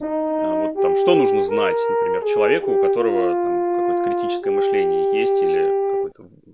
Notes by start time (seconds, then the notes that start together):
0.00 D#4
0.74 G4
1.48 A#4
2.21 G#4
2.61 G4
2.97 F4
4.42 G4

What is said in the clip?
вот там, что нужно знать, например, человеку, у которого там какое-то критическое мышление есть или какой-то